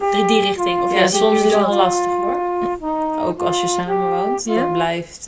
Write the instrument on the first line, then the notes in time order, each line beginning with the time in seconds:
saxophone
0.00 G4
0.55 F4
1.10 G4
1.66 F4
2.79 D#4
3.35 F4
3.85 G4
4.45 F4